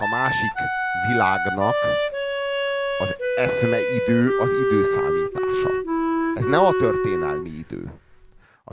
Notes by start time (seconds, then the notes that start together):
0.00 A5
0.54 F#5
1.58 D5
2.11 C#5
3.19 B4
4.25 G4
5.31 F#4
5.84 E4
6.38 F#4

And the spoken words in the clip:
a másik világnak eszmeidő az időszámítása. Ez ne a történelmi idő. A